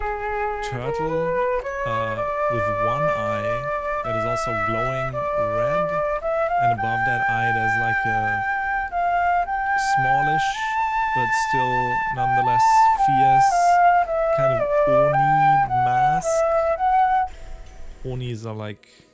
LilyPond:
\new Staff \with { instrumentName = "flute" } { \time 4/4 \tempo 4 = 111 gis'4. ais'8 b'4 cis''4 | d''2.~ d''8 e''8~ | e''4. d''2 e''8 | f''8 g''2.~ g''8~ |
g''8 f''4 g''2 a''8~ | a''2~ a''8 g''8 a''4 | g''4 f''4 e''4 d''4 | g''4 fis''4 e''4 fis''4 | }